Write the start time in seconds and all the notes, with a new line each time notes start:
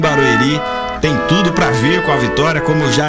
0.00 A3 C#4 A4 E5
0.47 G#3 B3 B4
1.01 E3 E4 G#4 D5
1.51 A3 A4 C#5
1.79 B4
2.02 D3 F#4
2.55 E3 E4 G#4
2.77 D4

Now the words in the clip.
Barueri tem tudo para vir com a vitória. Como eu já